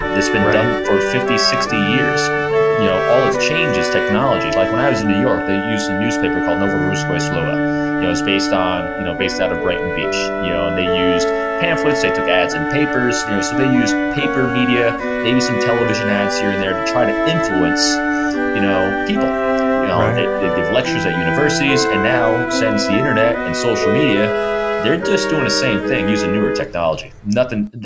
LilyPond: <<
  \new Staff \with { instrumentName = "clarinet" } { \time 4/4 \tempo 4 = 72 d''4. e''8 fis''4 e''4 | d''4 e''4 fis''2~ | fis''1 | e''2. fis''4~ |
fis''2 d''2 | e''4 fis''4 g''4 e''4 | d''4 g''4 fis''4 e''4 | dis''4 e''4 cis''4 b'4 | }
  \new Staff \with { instrumentName = "trumpet" } { \time 4/4 a'4 b'8 cis''8 d''4 cis''4 | b'4 a'2.~ | a'2. b'4~ | b'4 a'2.~ |
a'8 b'8 cis''4 b'2 | a'2 g'2~ | g'8 a'8 b'4 c''8 b'4 a'8 | b'2 ais'4 gis'4 | }
  \new Staff \with { instrumentName = "cello" } { \time 4/4 fis'4 g'4 a'4. g'8 | fis'4 e'4 d'2~ | d'1~ | d'4 cis'2 d'4~ |
d'4 cis'4 fis'4 g'4 | e'4 d'2 c'4 | b4 e'2. | fis'4 gis'4 dis'2 | }
  \new Staff \with { instrumentName = "tuba" } { \time 4/4 d'4 g4 d4 a4 | b4 cis'4 d'2 | d4 d'4. cis'8 b8 a8 | g4 a2 d'4~ |
d'4 ais4 b2 | cis'4 d'4 b4 c'4 | g8 fis8 e4 a8 b8 c'4 | b8 a8 gis4 g4 gis4 | }
>>